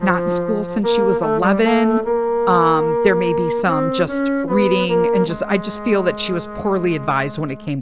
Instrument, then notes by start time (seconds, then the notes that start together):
bassoon
0.00 F3
0.82 A#3
1.20 A3
1.41 G3
1.63 A3
2.04 A#3
3.65 C4
4.06 C#4
4.46 B3
4.88 A#3
5.27 G#3